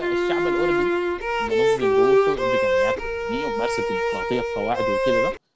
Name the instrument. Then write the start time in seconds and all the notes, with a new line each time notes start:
violin
0.00 F4
1.20 A#4
1.49 A4
1.79 G4
2.37 C5
2.98 A#4
4.74 C5